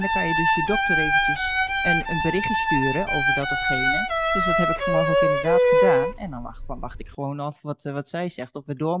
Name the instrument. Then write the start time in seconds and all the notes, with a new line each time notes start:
violin
0.00 A5
0.67 G5
1.35 F#5
1.68 G5
2.05 A5
3.07 G5
3.42 F#5
4.09 E5
4.79 C#5
5.44 B4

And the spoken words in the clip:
dan kan je dus je dokter eventjes een, een berichtje sturen over dat of gene. Dus dat heb ik vanmorgen ook inderdaad gedaan. En dan wacht, wacht ik gewoon af wat, eh, wat zij zegt, of we door